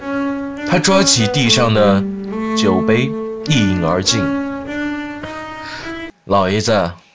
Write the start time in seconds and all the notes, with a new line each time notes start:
0.00 C#4
0.57 D4
0.87 C#4
1.16 B3
1.47 A3
1.73 G3
2.31 A3
3.47 D4
4.07 C#4
4.66 D4
5.22 D#4
5.82 E4